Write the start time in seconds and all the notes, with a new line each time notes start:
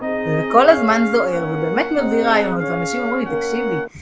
0.00 C4 D#4 G#4 D#5
0.66 C#4 F5
1.31 A#3 A#4 F#5
1.94 C4 D#4 G#4
2.59 C#4 F5
3.24 A#3 A#4 F#5